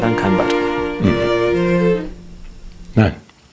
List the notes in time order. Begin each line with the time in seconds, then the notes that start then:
0.00 A#3 D4 F4 A#4
1.03 A#2 F4 A#4 D5
1.52 F3 C5
1.78 A4
1.93 D#4